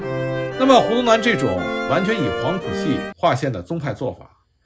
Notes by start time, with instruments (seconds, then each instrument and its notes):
0.00 double bass C3, horn E4, trumpet G4, violin C5
0.51 double bass B3, horn D4, violin D5
1.05 double bass C4, horn C4, violin E5
1.56 double bass A3, trumpet F4, violin F5
2.07 horn A#3, double bass A#3, violin D5
2.60 double bass G3, trumpet G4, violin D#5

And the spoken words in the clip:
那么胡宗南这种完全以黄埔系划线的宗派做法，